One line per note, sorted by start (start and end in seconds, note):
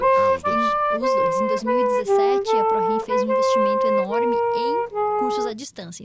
0.00 0.40 C5
0.42 1.00 D5
1.00 1.61 C5
1.64 2.03 B4
2.03 2.44 G4
2.44 3.05 A4
3.07 3.26 B4
3.26 4.07 C5
4.08 4.89 A#4
4.90 5.51 G#4